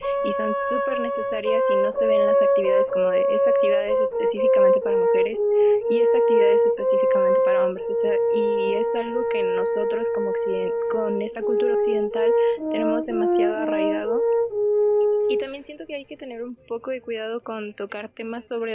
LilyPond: \new Staff \with { instrumentName = "horn" } { \time 4/4 \tempo 4 = 124 cis''2. c''4 | cis''4. c''8 cis''2 | c''8 ais'8 c''4 ais'4 gis'4 | ais'2 c''2 |
ais'1~ | ais'2.~ ais'8 gis'8~ | gis'4 ais'4 dis'4 f'4 | dis'4 ais'4 gis'2 | }